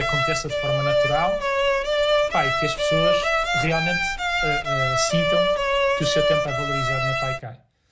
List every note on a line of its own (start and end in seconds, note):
0.00 0.45 E5
0.49 1.40 D5
1.40 1.83 C#5
1.83 2.30 D5
2.30 2.76 E5
2.78 3.23 D5
3.23 3.44 E5
3.44 3.67 F5
3.70 4.17 G5
4.17 4.64 F5
4.64 5.10 E5
5.10 5.56 D5
5.56 6.00 C#5
6.00 6.47 D5
6.47 7.39 E5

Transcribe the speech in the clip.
aconteça de forma natural epá, e que as pessoas realmente uh, uh, sintam que o seu tempo é valorizado na Taikai.